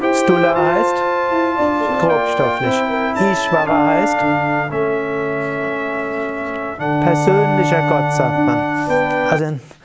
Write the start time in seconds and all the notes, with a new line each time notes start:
0.00 E4 G4 C5 G5
0.53 F4 A5
1.30 E4
1.55 D4 D5
1.88 C4
2.08 A#3 G5
2.62 C4 E4 C5
2.88 A#4
3.13 C#4 A4 A5
3.64 D4 F5
4.20 D3
4.70 A3 C#4 E5
6.77 D3 D4 F#5
8.34 D4
8.86 B3 B4 G5